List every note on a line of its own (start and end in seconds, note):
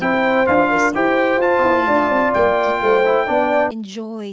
0.00 0.47 C4
0.00 0.46 E4
0.00 0.69 C5
0.00 0.46 G5
0.46 0.94 D4
0.46 0.92 F4
0.46 0.93 F5
0.69 0.92 A#4
0.94 1.37 E4
0.94 1.40 G4
0.94 1.86 C5
0.94 1.41 G5
1.37 1.60 F4
1.37 3.03 F4
1.37 2.33 A5
1.62 1.85 E4
1.86 2.09 D4
1.86 2.79 D5
2.09 2.32 C4
2.33 2.81 A#3
2.33 3.71 G5
2.81 3.27 A3
2.81 3.25 C5
3.05 3.26 E4
3.25 3.71 B3
3.25 3.71 D4
3.25 3.71 D5